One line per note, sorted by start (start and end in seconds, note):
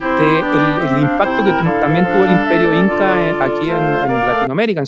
0.00 0.39 C4
0.00 0.39 E4
0.00 1.21 G4
0.00 0.41 C5
0.39 0.80 B3
0.39 0.80 D4
0.39 0.80 D5
0.80 1.20 C4
0.80 1.00 C4
0.80 1.00 E5
1.00 1.20 D4
1.00 1.20 F5
1.21 1.62 C3
1.21 2.03 E4
1.21 1.42 C5
1.21 1.64 G5
1.44 1.63 A#4
1.63 1.84 D3
1.63 3.68 A4
1.63 2.45 F5
1.86 2.02 E3
2.02 2.22 F3
2.02 2.67 D4
2.26 2.46 G3
2.45 2.85 A3
2.45 2.63 E5
2.63 2.87 C#4
2.63 3.65 D5
2.85 3.66 D3
2.85 4.09 F4
3.66 4.06 A3
3.66 4.07 C5
3.66 4.47 F5
4.07 4.28 A#3
4.07 4.47 A#4
4.07 4.47 D5
4.29 4.47 A3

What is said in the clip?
del de el impacto que también tuvo el imperio Inca aquí en, en, Latinoamérica, en